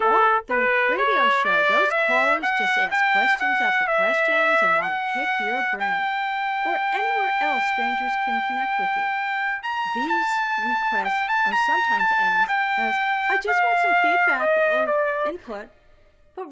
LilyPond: \new Staff \with { instrumentName = "trumpet" } { \time 4/4 \tempo 4 = 125 a'4 b'4 cis''4 d''4 | e''4 fis''4 g''4 fis''4 | e''2 fis''2 | g''1~ |
g''1 | ais''4 a''2 g''8 a''8 | ais''4 a''4 g''2 | f''2 dis''4 d''4 | }